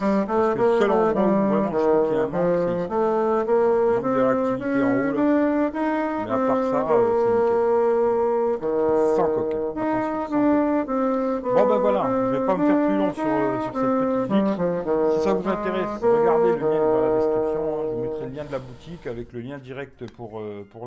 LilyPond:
\new Staff \with { instrumentName = "bassoon" } { \time 4/4 \tempo 4 = 105 g8 a8 ais8 a8 g4 dis4 | f4 a4 ais4 c'4 | cis'4 d'4 dis'4 c'4 | ais2. dis4~ |
dis4 dis'4 d'4 c'4 | b4 c'4 d'4 dis'4 | c'4 g8 f8 dis4 gis4 | ais4 dis2. | }